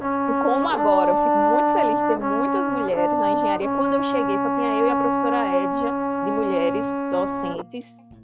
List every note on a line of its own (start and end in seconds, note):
0.00 0.72 C#4
0.76 2.19 D4
2.19 2.91 C#4
2.92 3.60 D4
3.60 7.58 C#4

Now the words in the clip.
como agora eu fico muito feliz de ter muitas mulheres na engenharia. Quando eu cheguei, só tinha eu e a professora Edja, de mulheres docentes,